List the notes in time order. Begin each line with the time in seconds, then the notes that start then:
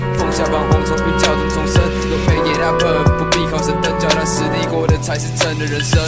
0.00 F#3 F#4 A#4 C#5
2.33 B3 B4 D5
3.54 F#3 A4 C#5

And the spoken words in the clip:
放下彷徨，从云霄中重生，有美颜的。不必靠神灯，脚踏实地过的才是真的人生。